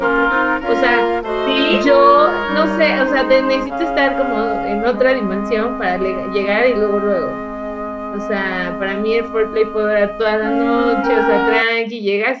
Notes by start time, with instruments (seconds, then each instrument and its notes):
0.00 bassoon A#3, clarinet C#4, oboe F4, flute A#4
0.29 bassoon C4, clarinet D#4
0.60 bassoon C#4, clarinet F4, oboe A#4, flute F5
0.92 bassoon A#3
1.22 bassoon A3, clarinet F#4, oboe C5, flute D#5
1.53 clarinet F4
1.83 bassoon A#3, oboe A#4, flute C#5
2.16 bassoon G#3
2.44 bassoon G3, clarinet D#4
3.03 bassoon G#3, oboe G#4, flute C5
3.66 bassoon C#3, clarinet C#4, flute F5
4.88 bassoon G#3, clarinet C4, flute D#5
10.41 clarinet C#4, bassoon C#4, flute F5
10.73 bassoon C4
11.01 bassoon A#3, oboe A#4, flute G5
11.32 flute F#5